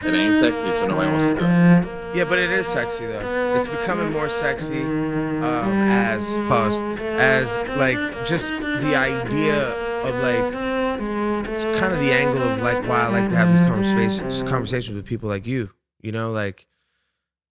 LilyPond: \new Staff \with { instrumentName = "cello" } { \time 4/4 \tempo 4 = 131 dis'4 ais4 dis4 f4 | ais2. b4 | ais8 gis8 ais4 dis2~ | dis16 g4 gis2 a8.~ |
a16 ais8 c'8 d'8 ais8 dis'8 d'8 c'8 ais16~ | ais16 gis8. ais4 b4 c'4 | gis4 a4 b4 c'8 b8 | a8 g8 f4 g4 c4 | }